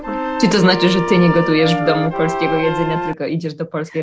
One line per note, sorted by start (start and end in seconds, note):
0.00 0.54 C4
0.00 0.52 D#4
0.00 0.54 C5
0.00 0.54 A5
0.54 1.59 A#3
0.54 1.59 F4
0.54 2.09 D5
0.54 1.57 A#5
1.57 2.12 D4
1.57 1.81 A#4
1.57 2.09 F5
1.81 2.07 G#4
2.09 2.63 E4
2.09 2.61 G4
2.09 3.13 C5
2.09 2.61 G5
2.61 3.13 F4
2.61 3.13 A5